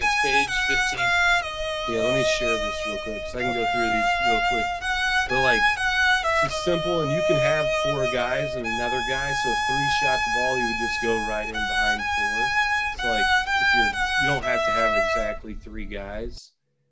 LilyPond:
\new Staff \with { instrumentName = "violin" } { \time 4/4 \tempo 4 = 125 gis''4 fis''4 f''4 dis''4~ | dis''2. f''4~ | f''2 fis''4 gis''4 | fis''4 e''8 dis''2~ dis''8~ |
dis''2 gis''2~ | gis''1 | fis''4 gis''2 fis''4 | g''4 fis''4 e''2 | }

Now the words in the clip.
It's page fifteen. Yeah, let me share this real quick because I can go through these real quick. But like, so simple, and you can have four guys and another guy. So if three shot the ball, you would just go right in behind four. So like, if you're, you don't have to have exactly three guys.